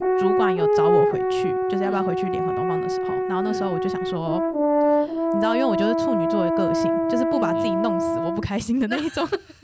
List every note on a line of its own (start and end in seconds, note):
0.01 0.57 F#4
0.57 1.10 G#4
1.10 4.22 F#4
4.25 4.53 E4
4.53 5.07 D4
5.07 8.47 E4